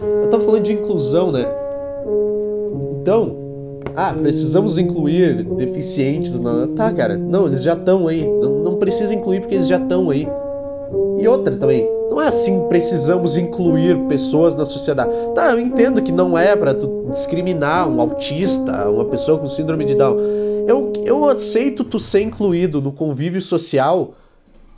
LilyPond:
\new Staff \with { instrumentName = "tuba" } { \time 4/4 \tempo 4 = 88 gis2 cis'4 gis4 | cis2 dis4 f4 | fis4 f8 dis8 f4 fis4 | gis4 ais4 c'4 cis'4 |
g4 a4 ais2 | c'4 cis'4 ais4 c'4 | gis4 cis'4 dis'8 cis'8 c'8 gis8 | cis'4 gis2. | }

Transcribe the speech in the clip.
Eu tava falando de inclusão, né? Então. Ah, precisamos incluir deficientes na. Tá, cara. Não, eles já estão aí. Não, não precisa incluir porque eles já estão aí. E outra também, não é assim precisamos incluir pessoas na sociedade. Tá, eu entendo que não é para tu discriminar um autista, uma pessoa com síndrome de Down. Eu, eu aceito tu ser incluído no convívio social